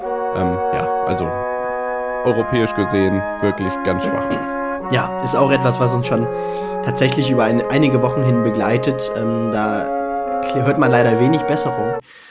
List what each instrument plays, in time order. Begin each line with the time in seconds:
0.00 bassoon A#3, trombone F#4, horn C#5, flute F#5
1.18 bassoon B3, horn D#5, flute G#5
2.38 bassoon G#3, trombone F4
2.98 trombone D#4
3.59 bassoon C#4, trombone F4, horn C#5
4.80 bassoon F#3, trombone F#4, flute A#5
6.01 bassoon F3, trombone G#4, flute G#5
6.59 bassoon F#3
7.17 bassoon G#3, horn C5, flute D#5
9.58 bassoon C#4, horn C#5, flute F5
10.23 bassoon C4
10.77 bassoon A#3, trombone A#4, flute F#5